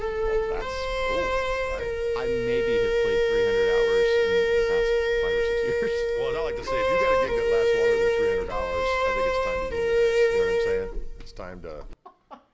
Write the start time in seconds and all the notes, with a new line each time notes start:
0.00 A4
0.61 C5
1.79 A#4
6.66 C5
7.27 A#4
8.50 C5
9.71 A#4